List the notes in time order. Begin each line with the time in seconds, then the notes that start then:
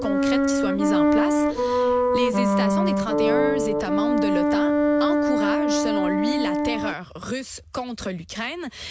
0.00 C#4
0.77 D4
1.55 B3
2.31 G3
3.06 D3
3.85 D4